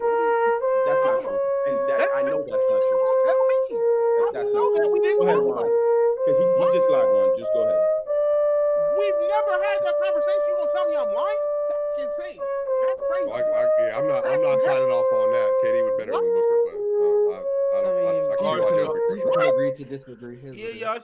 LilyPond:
\new Staff \with { instrumentName = "horn" } { \time 4/4 \tempo 4 = 97 ais'4 c''4 cis''2 | c''2 ais'4 gis'4~ | gis'4 ais'4 c''2 | dis''4 d''2.~ |
d''1 | cis''8 c''8 cis''8 dis''4 cis''8 c''4~ | c''2 ais'4 gis'4 | cis''2 c''8 ais'8 c''4 | }